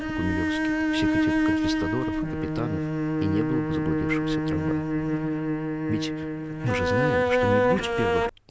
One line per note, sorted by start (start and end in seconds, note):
0.00 2.22 D#4
2.22 6.67 D#3
6.67 7.78 B3
7.79 8.29 A#3